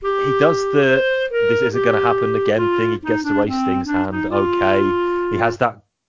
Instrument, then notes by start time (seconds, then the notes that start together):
clarinet
0.02 G4
0.88 C5
1.31 A#4
1.72 G4
2.54 F4
3.03 D#4
3.23 D4
3.46 C4
3.85 D4
4.09 D#4
4.29 F4